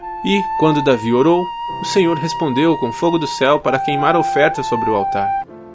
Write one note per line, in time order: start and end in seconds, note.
0.00 0.87 A5
0.87 3.60 A#5
3.62 4.53 G5
4.53 4.98 A5
4.98 5.43 G5